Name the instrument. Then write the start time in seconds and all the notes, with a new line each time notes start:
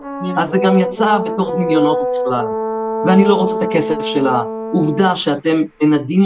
trombone
0.00 C#4
0.49 B3
0.93 A3
1.43 B3
2.34 A3